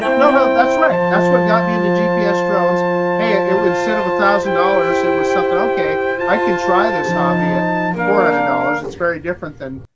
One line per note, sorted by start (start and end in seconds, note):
0.00 0.89 C4
0.00 0.88 E4
0.00 7.94 C5
0.00 0.89 G5
0.89 3.54 F3
0.89 4.42 F4
0.89 4.44 A5
3.56 4.42 F4
4.42 6.16 E4
4.42 6.17 G4
4.42 6.19 G5
6.16 7.04 F4
6.16 7.06 F4
6.16 7.95 A5
7.07 7.94 F3
7.07 7.95 D#4
7.94 8.83 A#3
7.94 8.83 D4
7.94 8.83 A#4
7.94 8.85 F5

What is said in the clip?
ninety No, no, that's right. That's what got me into GPS drones. Hey, it, instead of a thousand dollars, it was something. Okay, I can try this hobby at four hundred dollars. It's very different than